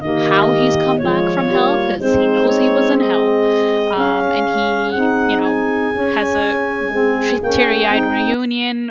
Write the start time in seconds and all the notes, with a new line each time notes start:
0.00 D#3 A#3 G4 D#5
0.98 F3 G#3 F4 C#5
1.48 G3 A#3
1.98 G#3 C4 D#4 C5
2.48 C#5
2.97 G#4 D#5
3.93 C#4 F5
4.90 C4 D#4 F#5
5.43 G#5
5.93 C#4
6.88 G#3 C4
7.40 A#3 C#4 G5
7.89 C4 D#4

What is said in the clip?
how he's come back from hell because he knows he was in hell, um, and he, you know, has a teary-eyed reunion